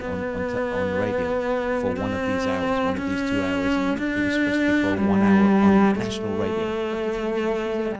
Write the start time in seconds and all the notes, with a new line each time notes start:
0.00 B3
1.96 C4
2.97 C#4
3.97 D4
4.97 G3
5.95 A3